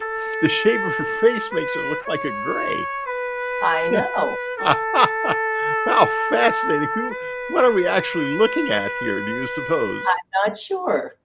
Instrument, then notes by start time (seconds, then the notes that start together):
trumpet
0.00 A4
1.50 B4
2.04 C#5
3.06 B4
4.57 A4
7.10 B4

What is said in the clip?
the shape of her face makes her look like a gray. I know. wow, fascinating. Who? What are we actually looking at here? Do you suppose? I'm not sure.